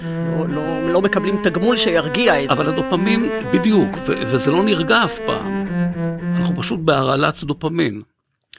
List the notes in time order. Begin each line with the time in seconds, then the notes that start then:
0.00 E3
0.51 C4
0.99 G#3
1.48 A3
1.98 B3
2.46 C4
2.95 G3
3.20 A3
3.43 B3
3.69 G3
3.95 C4
4.95 A#3
5.17 A3
5.42 G3
5.68 F3
5.93 E3
6.21 F3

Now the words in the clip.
לא, לא, לא מקבלים תגמול שירגיע את זה. אבל הדופמין, בדיוק, ו- וזה לא נרגע אף פעם. אנחנו פשוט בהרעלת דופמין.